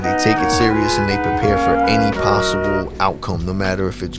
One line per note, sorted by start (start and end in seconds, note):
0.00 0.36 B3
0.00 0.70 D#4
0.00 0.37 D#5
0.00 0.71 F#5
0.36 0.70 A#3
0.36 0.69 C#5
0.69 1.41 G#3
0.69 1.06 F4
0.69 1.40 B4
0.69 1.07 G#5
1.07 1.43 D#4
1.07 1.41 F#5
1.41 2.12 A#3
1.41 2.15 C#4
1.41 1.77 C#5
1.41 2.12 F5
1.82 2.15 B4
2.12 2.84 F#3
2.12 2.86 F#4
2.12 2.86 A#4
2.12 2.85 D#5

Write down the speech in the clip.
They take it serious and they prepare for any possible outcome, no matter if it's